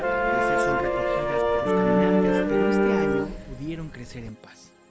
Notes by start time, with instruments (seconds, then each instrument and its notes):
0.00 cello A3 F4, saxophone C5, clarinet F5
0.82 cello A#3, clarinet D5
1.24 saxophone A#4
1.62 cello F#3 D4, saxophone A4
2.24 clarinet C5
2.44 cello G3, saxophone G4, clarinet A#4